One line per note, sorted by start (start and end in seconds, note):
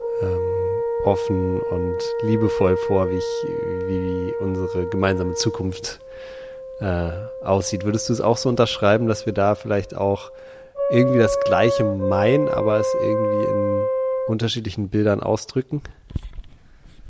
0.00 5.97 A#4
5.97 10.75 C5
10.75 11.95 C#5
11.98 14.38 C5